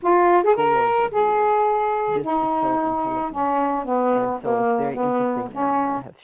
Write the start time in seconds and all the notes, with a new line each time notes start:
0.02 F4
0.43 G#4
0.55 A#4
1.11 G#4
2.21 D#4
3.31 C#4
3.84 B3
4.41 A#3
4.93 B3
5.51 C#4